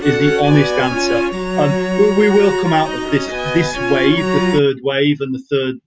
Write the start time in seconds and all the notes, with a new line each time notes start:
0.00 D4 F#4 A4 F#5
0.23 C#4
0.42 B3 D5 G#5
0.88 C#4 F4 C#5
1.31 F#3 F#4 A#5
2.22 F#4
2.65 F4
2.84 D#4 D#5
3.08 C#4
3.30 B3 G#5
3.73 C#4 F4 C#5
4.16 F#3 F#4 A#5
4.36 F4